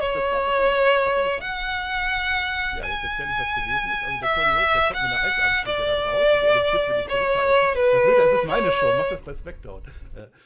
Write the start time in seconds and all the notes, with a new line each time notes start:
0.00 C#5
1.40 F#5
2.83 G#5
4.22 E5
4.94 F#5
5.65 D5
7.09 C#5
7.75 B4
8.49 C#5